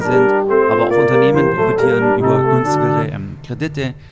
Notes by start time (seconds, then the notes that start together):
0.00 D4 G4 A#4
0.07 G3
0.48 A3 C4 C5
0.69 F4
0.88 A#3 D5
1.09 G3 A#4
1.32 E3 G4 C5
1.55 F#3 A3 A4
1.77 G3 A#3 A#4
2.00 D4 G4
2.20 C3 D#4 A4
2.43 A3
2.63 D3 D4 F#4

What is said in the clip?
sind, aber auch Unternehmen profitieren über günstigere ähm, Kredite.